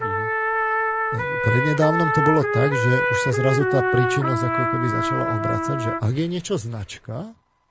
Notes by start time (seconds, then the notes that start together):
0.00 A4
1.18 B4
1.80 A4
2.42 G#4
2.71 B4
3.32 G#4
3.60 F#4
4.23 E4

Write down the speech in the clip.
Uh-huh. Prednedávnom to bolo tak, že už sa zrazu tá príčinnosť ako keby začala obracať, že ak je niečo značka,